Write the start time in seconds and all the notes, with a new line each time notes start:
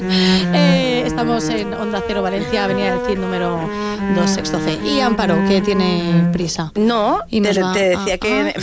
0.00 F#3
0.41 F3
0.80 D#3
1.60 A#3
2.39 B3
3.16 A#3
3.63 G#3
3.98 G3
4.39 D#3
4.79 G#3
5.18 G3
5.60 G#3
5.99 F3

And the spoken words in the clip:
eh, estamos en Onda Cero Valencia, Avenida del Cid, número 2, sexto C. Y Amparo, que tiene prisa. No, Y te, va- te decía ah, que ah.